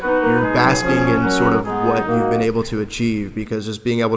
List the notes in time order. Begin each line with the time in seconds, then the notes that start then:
0.00 B3 D#4 F#4 B4
0.20 A#3
0.41 G#3 G#4
0.62 F#3
0.80 F3 C#4 C#5
1.20 F#3 F#4 A#4
1.63 G#3 B3 D#4 G#4
2.05 D#3 A#3 F#4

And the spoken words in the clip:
you're basking in sort of what you've been able to achieve because just being able